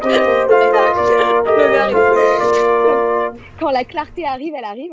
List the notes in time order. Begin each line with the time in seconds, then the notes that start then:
0.00 C4 G4 C5 D#5
0.24 A#3
0.47 A3 F4 F5
0.72 D#5
0.93 A#3 A#4 D5
1.45 A3 G4 D#5
1.67 G3
1.91 A3 F4 C5 F5
2.15 D#5
2.39 A#3 A#4 D5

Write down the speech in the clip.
C'est ça, l'honneur est sauf quand la clarté arrive, elle arrive.